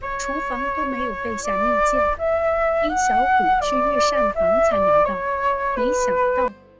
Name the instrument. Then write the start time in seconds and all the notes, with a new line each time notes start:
flute
0.01 C#5
1.43 D5
2.18 E5
2.89 F#5
3.60 D5
4.35 E5
4.71 D5
5.04 C#5
5.76 B4